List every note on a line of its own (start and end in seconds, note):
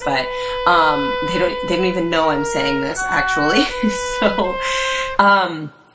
0.00 2.22 B4
2.22 2.95 A#4
2.95 3.69 F#4
3.69 4.42 B4
4.42 5.16 C5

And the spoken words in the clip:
but um, they don't they don't even know I'm saying this actually. so um,